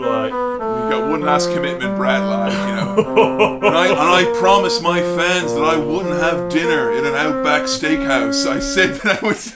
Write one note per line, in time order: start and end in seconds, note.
0.01 0.30 C4
0.30 0.58 B3
0.58 1.18 A3
1.19 1.79 F3
1.81 3.01 G3
3.02 3.59 C3
3.59 4.19 C4
4.20 4.80 A#3
4.84 5.38 F3
5.38 5.98 A#2
6.01 6.61 F3
6.61 7.19 A#3
7.19 7.79 C4
7.81 8.99 C#4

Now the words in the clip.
Like, We got one last commitment, Bret, like, you know. and, I, and I promised my fans that I wouldn't have dinner in an Outback steakhouse. I said that I would.